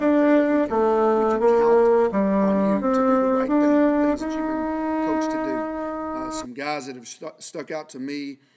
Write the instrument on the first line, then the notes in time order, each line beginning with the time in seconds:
bassoon
0.00 D4
0.69 A3
1.39 A#3
2.11 G3
2.80 C4
3.47 D4
4.19 D#4